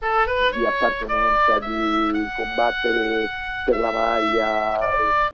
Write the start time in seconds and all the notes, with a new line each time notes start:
0.02 A4
0.26 B4
0.52 C#5
1.08 D5
1.61 E5
2.13 F#5
3.72 E5
4.81 D5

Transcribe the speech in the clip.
di appartenenza, di combattere per la maglia,